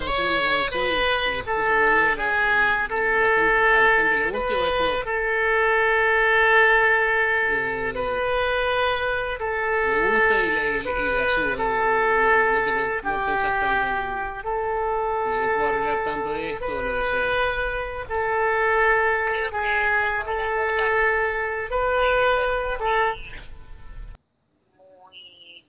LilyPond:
\new Staff \with { instrumentName = "oboe" } { \time 4/4 \tempo 4 = 83 cis''4 b'4 a'4 gis'4 | a'2 b'4 a'4~ | a'2. b'4~ | b'4 a'2 b'4 |
a'2 g'2 | a'2. b'4~ | b'4 a'2 gis'4 | a'2 b'4. a'8 | }